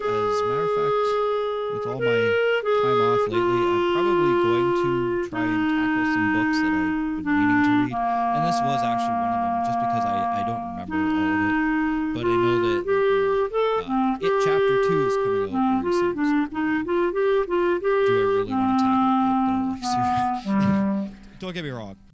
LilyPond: \new Staff \with { instrumentName = "clarinet" } { \time 4/4 \tempo 4 = 91 gis'2. ais'4 | gis'4 f'2. | dis'2. d'4 | ais1~ |
ais8 dis'2 f'4 g'8~ | g'8 a'8 c'8 g'2 c'8 | f'8 d'8 dis'8 f'8 g'8 f'8 g'4 | c'2 b4 g4 | }